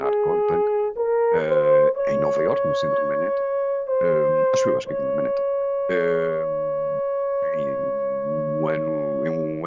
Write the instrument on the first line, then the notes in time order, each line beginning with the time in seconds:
horn
0.00 G#4
0.95 A#4
1.47 C5
1.94 C#5
3.87 C5
4.85 C#5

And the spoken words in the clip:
hardcore, punk, uh, em Nova York, no centro de Manhattan. Uh, acho eu, acho que aquilo é Manhattan. em um ano, em um